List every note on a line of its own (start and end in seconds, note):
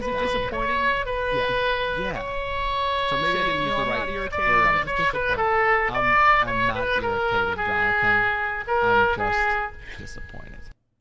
0.00 0.52 B4
0.52 1.05 C#5
1.05 2.13 B4
2.14 4.30 C#5
4.31 4.85 D5
4.86 5.13 C#5
5.13 5.37 B4
5.37 5.91 A4
5.93 6.45 D5
6.45 6.72 C#5
6.74 7.01 B4
7.02 7.56 A#4
7.56 8.64 G#4
8.67 9.17 A#4
9.17 9.71 G#4